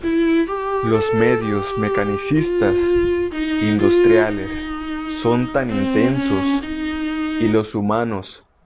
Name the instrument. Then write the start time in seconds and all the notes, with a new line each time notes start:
viola
0.03 E4
0.47 G4
0.94 A4
1.41 G4
2.36 F4
3.31 D#4
3.79 F4
4.25 D#4
5.70 C4
6.13 C#4
6.62 D#4